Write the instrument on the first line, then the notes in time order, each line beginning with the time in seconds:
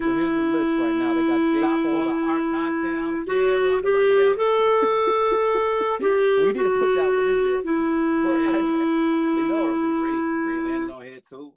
clarinet
0.00 E4
3.27 F#4
3.82 G4
4.36 A4
6.00 G4
6.55 F#4
7.63 E4